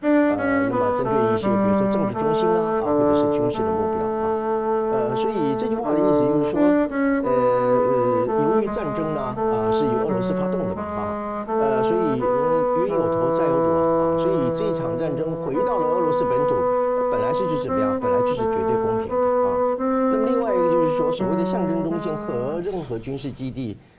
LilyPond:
\new Staff \with { instrumentName = "bassoon" } { \time 4/4 \tempo 4 = 85 d'8 cis'8 b8 a8 g4 a4 | d4 a2.~ | a16 d4 d'8 cis'8 b4. a16~ | a16 gis4 a4 fis4 gis8.~ |
gis16 a4 b4 e4.~ e16~ | e2 b2~ | b4 c'8 b8 a4 b4 | c'4 b4 fis4 gis4 | }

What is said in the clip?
呃，那么针对一些比如说政治中心啊啊，或者是军事的目标啊，呃，所以这句话的意思就是说，呃呃，由于战争呢啊是由俄罗斯发动的嘛哈，呃，所以嗯冤有头债有主啊啊，所以这一场战争回到了俄罗斯本土，本来是就怎么样，本来就是绝对公平的啊。那么另外一个就是说，所谓的象征中心和任何军事基地，